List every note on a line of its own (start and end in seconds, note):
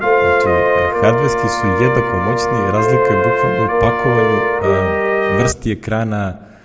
0.00 0.93 A3
0.00 4.62 F4
0.00 0.90 C5
0.00 0.46 F5
0.46 0.92 D#5
0.90 2.78 A#3
0.90 2.75 A#4
0.90 2.76 D5
2.76 3.69 A3
2.76 3.68 C5
2.76 3.69 C5
3.68 4.14 A#3
3.68 5.52 A#4
3.68 4.60 D5
4.14 4.60 A3
4.61 5.52 G3
4.61 5.52 G4
4.61 5.52 D#5